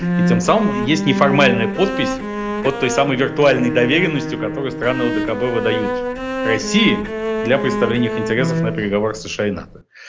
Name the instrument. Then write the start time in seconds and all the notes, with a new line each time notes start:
cello
0.00 F3
0.44 G#3
0.88 G3
1.74 C4
2.20 G#3
2.67 A#3
3.06 D#3
4.86 D#4
5.28 B3
6.16 C4
6.61 G#3
7.06 A3
7.50 G#3
7.96 A3
8.36 E3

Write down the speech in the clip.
и тем самым есть неформальная подпись под той самой виртуальной доверенностью, которую страны ОДКБ выдают России для представления их интересов на переговорах США и НАТО.